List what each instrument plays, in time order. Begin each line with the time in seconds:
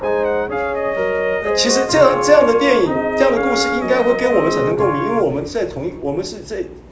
0.00 tuba G#3, trombone D#4, horn C5, trumpet G#5
0.24 trumpet F#5
0.47 tuba C#4, trombone G#4, horn C#5, trumpet F5
0.74 trumpet D#5
0.95 tuba F#3, trombone A#4
1.42 tuba G#3, trombone G#4, horn C5
1.67 trombone F#4
1.88 tuba C#3, trombone F4, horn G#4, trumpet C#5
2.37 tuba A#3, horn A#4
2.85 tuba C4, trombone D#4, horn G#4, trumpet D#5
3.34 trombone C#4, tuba C#4, trumpet F5
3.81 tuba F#3, horn A#4, trumpet D#5
4.05 trombone C4
4.18 trombone A#3
4.28 tuba G#3, trombone C4, horn G#4
4.77 tuba C#3, trombone F4, trumpet C#5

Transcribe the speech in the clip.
那其实这样这样的电影，这样的故事，应该会跟我们产生共鸣，因为我们在同一，我们是在